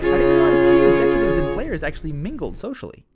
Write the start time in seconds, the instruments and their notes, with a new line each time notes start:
0.00 cello C#3, viola F4, violin G#4 C#5